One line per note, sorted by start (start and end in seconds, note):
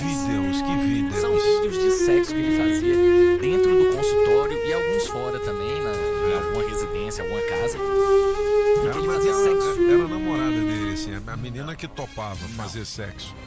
0.00 1.11 C#4
1.11 1.68 G#4
1.70 1.97 F#4
1.97 2.26 F4
2.28 2.81 D#4
2.81 3.38 F4
3.39 3.96 F#4
3.97 4.49 G#4
4.49 5.06 A#4
5.08 7.18 G#4
7.18 7.74 A#4
7.77 8.33 G4
8.33 8.90 G#4
8.93 9.76 G4
9.76 10.04 F4
10.04 11.18 D#4